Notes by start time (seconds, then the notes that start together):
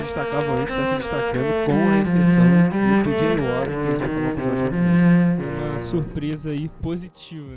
0.00 A#3
0.68 C4
1.01 A#3
1.35 A3
1.71 G3
2.04 F3
2.71 G3
3.04 A3
3.39 A#3
3.66 D3
4.05 D#3
4.38 C3
4.71 F3
5.38 A#2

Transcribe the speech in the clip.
destacava antes tá se destacando, com a exceção do TJ Warren, que a gente vai falar um pouquinho mais pra frente. Foi uma surpresa aí positiva,